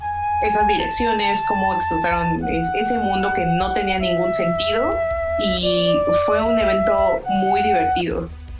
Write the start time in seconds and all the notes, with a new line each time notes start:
0.00 G#5
0.78 A5
2.40 F#5
3.99 E5
5.61 D5
6.39 E5
7.23 F#5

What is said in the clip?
esas direcciones, cómo explotaron ese mundo que no tenía ningún sentido y fue un evento muy divertido.